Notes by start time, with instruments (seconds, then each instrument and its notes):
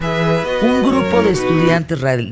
0.00 cello E3, viola G#4, violin B4 E5
0.43 cello B3, viola F#4, violin D#5
0.89 cello F#2, violin A#4 C#5
1.13 viola E4
1.33 cello B2, viola D#4, violin F#4 B4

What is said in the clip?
un grupo de estudiantes